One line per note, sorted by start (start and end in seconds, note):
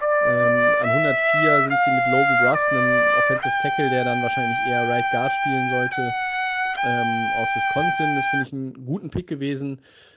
0.00 0.83 D5
0.83 1.67 E5
1.69 2.53 F5
2.53 3.38 D5
3.41 5.91 G5
5.91 6.76 F#5
6.76 8.45 G5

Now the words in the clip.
Ähm, an 104 sind sie mit Logan Bruss, einem Offensive Tackle, der dann wahrscheinlich eher Right Guard spielen sollte, ähm, aus Wisconsin. Das finde ich einen guten Pick gewesen.